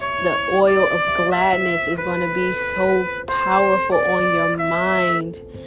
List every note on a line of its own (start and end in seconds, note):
0.00 0.65 C#5
0.66 1.31 D5
1.31 1.96 E5
1.96 3.27 B4
3.28 3.91 C5
3.91 4.56 D5
4.57 5.21 E5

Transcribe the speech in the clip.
the oil of gladness is going to be so powerful on your mind